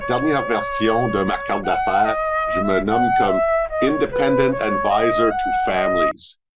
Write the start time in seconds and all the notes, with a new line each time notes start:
0.00 C#5
1.63 F#5
2.04 D#5
2.63 E5
2.87 F#5
3.27 E5
3.69 D#5
3.87 C#5
4.11 B4
4.51 C#5
4.89 D#5
5.30 F#5
5.73 D#5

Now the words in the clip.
dernière version de ma carte d'affaires, je me nomme comme Independent Advisor to Families